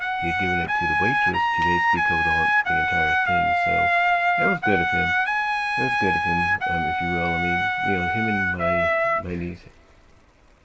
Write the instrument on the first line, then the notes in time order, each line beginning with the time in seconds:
trumpet
0.00 F#5
0.67 G#5
1.33 A#5
1.96 G#5
2.65 F#5
3.26 F5
4.62 F#5
5.25 G#5
6.60 F#5
8.58 E5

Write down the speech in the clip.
he had given it to the waitress to basically cover the whole, the entire thing. So it was good of him. It was good of him, um, if you will. I mean, you know, him and my my niece,